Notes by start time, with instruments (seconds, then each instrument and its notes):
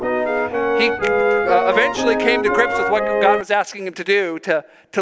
0.00 tuba B3, trombone D#4, horn F#4, trumpet D#5
0.24 horn G#4, trumpet F5
0.49 tuba A#3, trombone C#4, horn A#4, trumpet F#5
0.98 tuba G#3, trombone G#4, horn B4, trumpet F5
1.43 tuba A#3, trombone F#4, horn C#5, trumpet F#5
1.71 trombone F4, trumpet A#5
1.96 tuba C4, trombone D#4, horn G#4, trumpet G#5
2.21 trumpet F#5
2.45 tuba C#4, trombone F4, trumpet F5
2.68 trombone F#4, horn A#4
2.91 tuba G#3, trombone G#4, horn C5, trumpet D#5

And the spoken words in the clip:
He uh, eventually came to grips with what God was asking him to do to, to